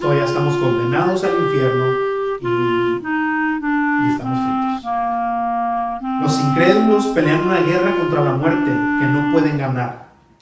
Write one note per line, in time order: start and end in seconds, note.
0.00 1.19 F4
1.20 2.40 G4
2.41 3.01 F4
3.01 3.59 D#4
3.59 4.19 D4
4.20 4.80 C4
4.83 6.00 A#3
6.00 7.20 C4
7.21 8.38 F4
8.38 9.58 D4